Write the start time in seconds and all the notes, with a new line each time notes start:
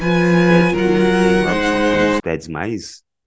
0.00 F3 F4 B4 G#5
0.72 F#3 A#4 F#5
1.46 G#3 D#4 C5